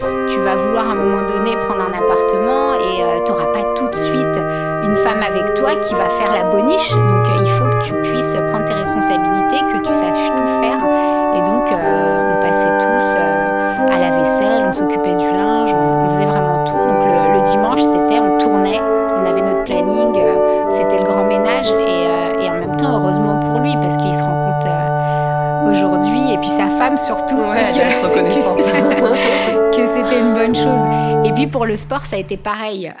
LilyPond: <<
  \new Staff \with { instrumentName = "flute" } { \time 4/4 \tempo 4 = 61 dis''2. d''4 | dis''2. d''4 | dis''4 g''4 a''2 | g''2. fis''4~ |
fis''4 g''4 fis''4 e''4 | d''4 e''2 fis''4~ | fis''1~ | fis''4 e''2 fis''4 | }
  \new Staff \with { instrumentName = "horn" } { \time 4/4 c''4 ais'4 c''4 ais'4~ | ais'1~ | ais'2 dis''4 d''4 | b'2 c''4 a'4~ |
a'4 b'4 a'4. g'8 | fis'4 b'4 a'2~ | a'1 | b'2 a'2 | }
  \new Staff \with { instrumentName = "trombone" } { \time 4/4 g'2 f'2 | g'2 f'8 dis'8 gis'8 g'16 gis'16 | g'2. fis'4 | d'2 dis'4 d'4~ |
d'2. cis'4 | d'2 cis'4 d'4~ | d'1~ | d'2 cis'4 a4 | }
  \new Staff \with { instrumentName = "tuba" } { \time 4/4 c'4 g4 a4 ais4 | dis4 g8 gis8 ais4 ais,4 | dis4 dis'4 d'8 c'8 d'4 | g2 c'4 d'4 |
d4 g4 d'4 a4 | b8 a8 g4 a4 d4~ | d2 d'4. cis'8 | b8 a8 g4 a4 d4 | }
>>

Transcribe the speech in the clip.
tu vas vouloir à un moment donné prendre un appartement et euh, tu n'auras pas tout de suite une femme avec toi qui va faire la boniche. Donc euh, il faut que tu puisses prendre tes responsabilités, que tu saches tout faire. Et donc euh, on passait tous à la vaisselle, on s'occupait du linge, on, faisait vraiment tout. Donc le, dimanche, c'était on tournait. On avait notre planning, c'était le grand ménage et, et, en même temps, heureusement pour lui, parce qu'il se rend compte aujourd'hui, et puis sa femme surtout, ouais, que, reconnaissante. que, c'était une bonne chose. Et puis pour le sport, ça a été pareil.